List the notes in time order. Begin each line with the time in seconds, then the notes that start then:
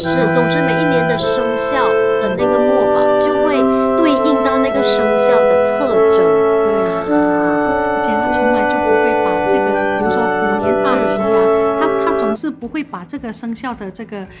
0.00 E3 E4 B4 G5
1.19 A3 A4 C5
2.36 B3 D4 G4 D5
3.51 C4 E5
4.14 A4
4.71 G#3 B3 B4
5.89 A3 C#4 A4
7.05 D4 F#5
7.66 C#4
8.25 B3 B4
8.83 A3
9.44 G3
9.72 G5
10.01 F#3 A4 F#5
10.60 G3 B4 E5
11.17 A3 C#4 A4
11.78 G4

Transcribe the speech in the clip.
是，总之每一年的生肖的那个墨宝就会对应到那个生肖的特征，对啊。而且他从来就不会把这个，比如说虎年大吉呀、啊嗯，他他总是不会把这个生肖的这个